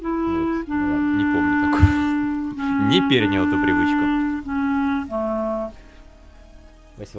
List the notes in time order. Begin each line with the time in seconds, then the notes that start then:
0.00 E4
0.67 D4
2.54 C#4
3.16 D4
4.43 C#4
5.07 A3